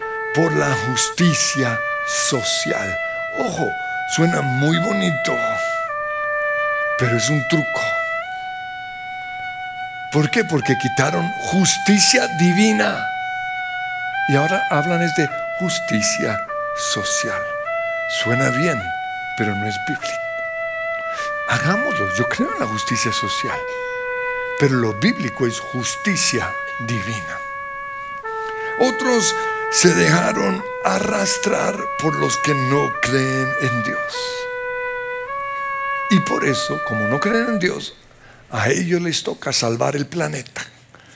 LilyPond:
\new Staff \with { instrumentName = "trumpet" } { \time 4/4 \tempo 4 = 51 a'4 d''4 e''4 fis''4 | e''4 d''4 e''4 fis''4~ | fis''4 g''2 fis''4 | g''8 fis''8 e''4 d''4 e''4 |
fis''4 e''4 d''4 cis''4 | b'4 cis''2. | a'2 b'4 cis''4 | d''4 b'4 cis''4 d''4 | }